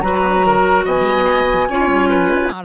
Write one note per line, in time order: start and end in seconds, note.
0.00 0.85 F#3
0.00 1.68 F#4
0.00 0.45 B4
0.00 0.83 A#5
0.45 0.84 A#4
0.84 1.68 B3
0.84 1.68 D#5
0.84 2.52 G#5
1.68 2.51 C#4
1.68 2.52 F4
1.68 2.09 C#5
2.09 2.51 B4